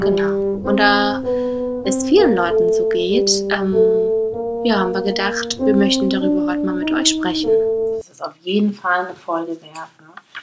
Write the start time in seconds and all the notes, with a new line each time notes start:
0.00 G3
0.64 C4
1.23 B3
1.84 C4
2.17 A#3
2.48 A3
3.09 G3
3.72 A3
4.33 A#3
5.59 C4
6.20 D4
6.81 D#4
7.43 A3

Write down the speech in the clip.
genau. Und da es vielen Leuten so geht, ähm, ja, haben wir gedacht, wir möchten darüber heute mal mit euch sprechen. Das ist auf jeden Fall eine Folge wert, ne?